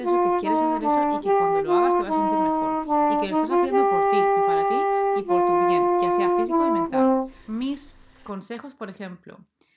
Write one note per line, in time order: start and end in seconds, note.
0.00 0.41 F4
0.41 0.81 D#4
0.81 1.22 D4
1.22 1.63 G4
1.63 2.04 F4
2.04 2.85 D#4
2.85 3.26 D4
3.28 3.47 D#4
3.47 3.67 F4
3.68 5.22 G4
5.23 6.46 F4
6.46 6.87 E4
6.89 7.30 C4